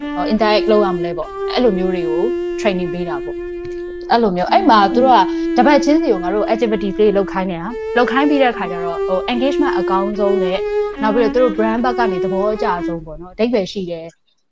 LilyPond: \new Staff \with { instrumentName = "viola" } { \time 4/4 \tempo 4 = 148 d'4 f'2 g'4 | f'1~ | f'2. e'4~ | e'1~ |
e'2. a'4~ | a'4 g'2 f'4~ | f'4 fis'4 gis'4 cis'4 | dis'8 e'8 fis'2 gis'8 e'8 | }